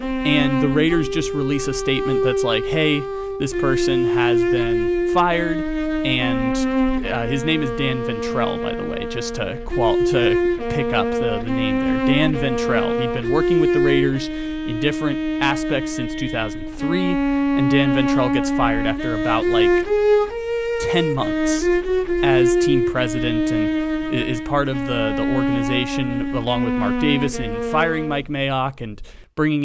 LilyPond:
\new Staff \with { instrumentName = "viola" } { \time 4/4 \tempo 4 = 68 c'4 g'2. | f'2 dis'4 c'4 | ais2. f'4 | ais4 c'4 ais4 f'4 |
dis'2. cis'4~ | cis'4. dis'8 f'8 gis'8 ais'4 | dis'8 f'16 fis'16 f'4 dis'2 | cis'2 b4 ais4 | }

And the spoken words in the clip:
And the Raiders just release a statement that's like, hey, this person has been fired and uh, his name is Dan Ventrelle, by the way, just to qual- to pick up the the name there. Dan Ventrelle. He'd been working with the Raiders in different aspects since 2003, and Dan Ventrelle gets fired after about like 10 months as team president and is part of the the organization along with Mark Davis in firing Mike Mayock and bringing